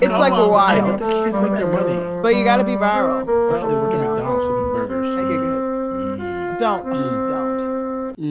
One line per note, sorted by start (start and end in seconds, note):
0.00 0.65 F#3
0.66 0.99 G3
0.99 1.31 A3
1.31 1.60 G3
1.60 2.25 F3
2.30 2.92 G3
2.92 3.24 C4
3.26 3.58 A#3
3.60 4.23 A3
4.23 4.87 B3
4.87 6.17 C4
6.17 6.83 F4
6.83 8.13 C4